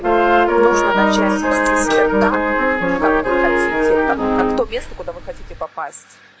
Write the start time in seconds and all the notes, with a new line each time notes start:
0.00 A3 F4 C5 F5
0.47 A#3 A#4 C#5
0.70 G#3
0.92 G3 D#4 D#5
1.16 C#5
1.41 G#3 G#4 C5
1.83 D#3 G4 A#4
2.08 G3 A#4
2.30 G#3 G#4 C5
2.57 C4
2.78 F3 C#4 C#5
2.98 D#3 D#4 G4
3.22 C#3 F4 G#4 C5
3.47 A#4
3.70 D#3 D#4
3.95 G4
4.07 C#4
4.15 G#2 C4 D#4 G#4